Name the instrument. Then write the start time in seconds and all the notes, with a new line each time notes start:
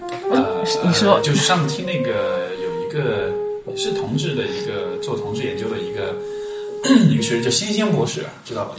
horn
0.00 F4
0.21 G4
0.43 A4
0.90 A#4
1.36 A4
1.58 A#4
1.82 C5
2.49 A#4
2.93 G#4
3.64 G4
4.10 G#4
7.15 A#4
7.62 G#4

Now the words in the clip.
呃，你说呃就是上次听那个有一个也是同志的一个做同志研究的一个一个学者叫星星博士，知道吧？